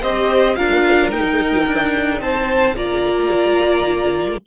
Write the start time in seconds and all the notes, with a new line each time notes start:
0.00 C4 G4 C5 D#5
0.55 D4 F4 A#4 F5
1.10 D#4 G5
1.66 D4
2.20 C4 C5 A5
2.75 A#3 F4 D5 A#5